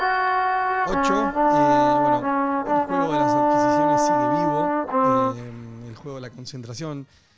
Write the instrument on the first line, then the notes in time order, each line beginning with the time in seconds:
trombone
0.00 F#4
0.91 C#4
1.33 D4
2.21 C#4
2.65 D4
2.88 C#4
3.09 D4
4.90 C4